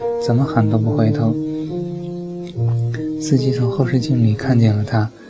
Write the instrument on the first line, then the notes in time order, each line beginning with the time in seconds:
tuba
0.00 A#3
0.40 D#3
0.84 D3
1.25 D#3
1.69 F3
2.55 A#2
2.94 D#3
3.36 G#3
3.59 G3
3.78 F3
3.98 D#3
4.19 C#3
4.41 C3
4.61 C#3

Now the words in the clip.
怎么喊都不回头。司机从后视镜里看见了他，